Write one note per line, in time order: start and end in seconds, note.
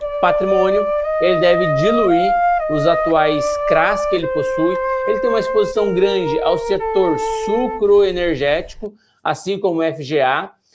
0.00 1.02 D5
1.02 2.08 D#5
2.08 2.59 F5
2.59 3.11 D#5
3.14 4.20 D5
4.21 5.75 C5
5.75 6.78 A#4
6.78 7.84 A4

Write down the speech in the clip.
patrimônio, ele deve diluir os atuais CRAS que ele possui. Ele tem uma exposição grande ao setor sucroenergético, assim como o FGA.